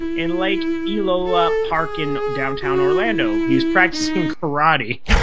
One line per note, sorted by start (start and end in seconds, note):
0.00 1.26 E4
1.26 1.69 A4
1.75 2.62 G#4
2.62 3.04 F#4
3.04 3.91 E4
3.92 4.33 D#4